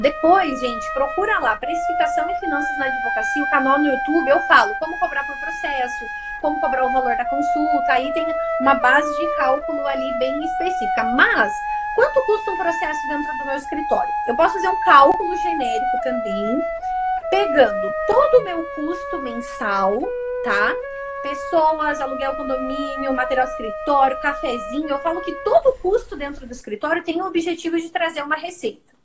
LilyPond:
\new Staff \with { instrumentName = "flute" } { \time 4/4 \tempo 4 = 75 dis''2 f''4 g''4~ | g''2 gis''2 | g''4 f''4 e''4 d''4 | e''4 fis''4 gis''4 a''4~ |
a''4 gis''4 a''4 gis''8 fis''8 | e''4 fis''8 e''8 dis''4 cis''4~ | cis''4 b'4 cis''4 dis''4~ | dis''2. cis''4 | }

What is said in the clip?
Depois, gente, procura lá, precificação e finanças na advocacia, o canal no YouTube, eu falo como cobrar por processo, como cobrar o valor da consulta, aí tem uma base de cálculo ali bem específica. Mas, quanto custa um processo dentro do meu escritório? Eu posso fazer um cálculo genérico também, pegando todo o meu custo mensal, tá? Pessoas, aluguel, condomínio, material escritório, cafezinho. Eu falo que todo custo dentro do escritório tem o objetivo de trazer uma receita,